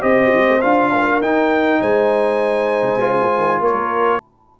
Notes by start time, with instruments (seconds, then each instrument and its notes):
0.00 tuba C4, trombone G4, horn C5, trumpet D#5
0.61 tuba D4, trombone F4, trumpet F5
0.92 horn A#4
1.21 tuba D#4, trombone D#4, trumpet G5
1.80 tuba G#3, horn C5, trumpet G#5
3.00 trombone F4
3.60 tuba A#3, horn A#4, trumpet C#5